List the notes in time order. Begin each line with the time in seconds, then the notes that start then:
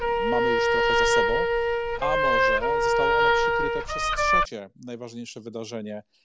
0.00 A#4
2.00 C5
2.60 A#4
3.88 D#5
4.16 D5